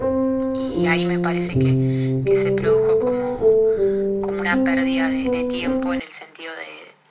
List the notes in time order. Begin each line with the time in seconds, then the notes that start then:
0.00 C4
0.74 F3
1.54 C3
2.24 G3
2.63 A3
3.00 B3
3.40 A3
3.76 G3
4.51 C4
5.24 B3
5.65 C4